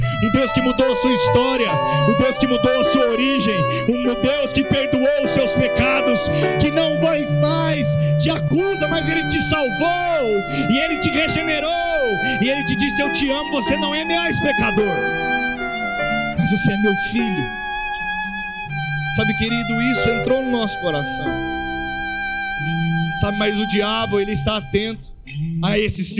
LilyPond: \new Staff \with { instrumentName = "violin" } { \time 4/4 \tempo 4 = 77 e''4 b'4 cis''4 d''4 | cis''4 d''2.~ | d''2. g''4~ | g''4 f''2 g''4 |
gis''4 ais''4 gis''4 g''4 | f''4 g''4 gis''2 | g''4 f''4 g''2~ | g''1 | }